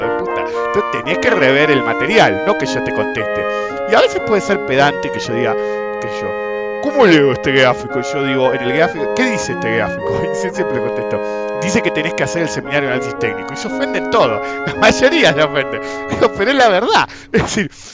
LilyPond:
<<
  \new Staff \with { instrumentName = "trumpet" } { \time 4/4 \tempo 4 = 114 ais'8 c''8 d''4 dis''4 f''4 | g''4 gis''4 dis''4 f''4~ | f''4 ais''4 dis''2~ | dis''2. f''4 |
g''4 gis''2 ais''4 | gis''1 | f''4 fis''2 f''4 | gis''4 e''2. | }
  \new Staff \with { instrumentName = "horn" } { \time 4/4 f'4 ais'4 a'4 ais'4~ | ais'4 gis'4 c''4 cis''4~ | cis''2 c''2~ | c''2. cis''4~ |
cis''4 c''4 cis''2 | c''1 | gis'4 ais'4 gis'2~ | gis'1 | }
  \new Staff \with { instrumentName = "trombone" } { \time 4/4 d'8 dis'8 f'4 dis'4 f'4 | dis'2 gis'2 | cis'4 ais'4 gis'2~ | gis'1 |
ais'4 dis'4 cis'4 ais4 | dis'1 | cis'2 dis'4 cis'4 | dis'4 cis'2. | }
  \new Staff \with { instrumentName = "tuba" } { \time 4/4 ais2 c'4 d'4 | dis'4 c'4 gis4 cis'4 | ais8 gis8 fis4 gis2~ | gis2. cis'4 |
ais4 gis4 f4 g4 | gis1 | cis'8 b8 ais4 c'4 cis'4 | c'4 cis'2. | }
>>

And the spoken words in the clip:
de puta. Entonces tenés que rever el material, no que yo te conteste. Y a veces puede ser pedante que yo diga, que yo, ¿Cómo leo este gráfico? Y yo digo, en el gráfico, ¿qué dice este gráfico? Y siempre le contesto, dice que tenés que hacer el seminario de análisis técnico. Y se ofenden todo, la mayoría se ofende. pero es la verdad. Es decir,